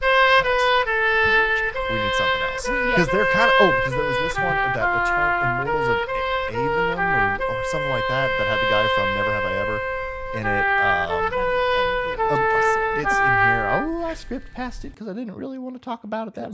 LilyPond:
\new Staff \with { instrumentName = "oboe" } { \time 4/4 \tempo 4 = 138 c''4 b'4 a'2 | c''2 b'4 c''4~ | c''4 b'4 g'4 f'4~ | f'4 ais'4 c''4 ais'4 |
g'4 c''2.~ | c''1 | g'4. a'8 b'2 | a'2 g'2 | }